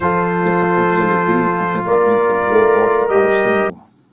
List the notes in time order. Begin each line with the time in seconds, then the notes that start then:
0.00 F3 F4 A4 C5
1.85 A#3 A#4 D5
2.50 A3
3.08 G3 G4 D#5